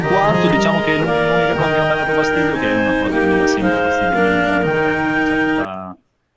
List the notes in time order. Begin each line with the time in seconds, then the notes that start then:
0.00 D#3 G4 D#5 A#5
0.25 F3 G#4
0.51 G3 A#4
0.76 G#3
1.05 A#3 D5 F5
1.54 D#3 D#5 G5
2.05 D#4 A#4
2.32 D4
2.53 C4 G#5
2.60 C5
3.10 A#3 G4 G5
3.60 G#3 C5 F5
4.14 A#3 D4 A#4
4.61 D#3 D#4 G5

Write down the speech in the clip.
quarto, diciamo che l'un- l'unica cosa che non mi ha dato fastidio, che è una cosa che mi dà sempre fastidio nel mondo, è che c'ha questa.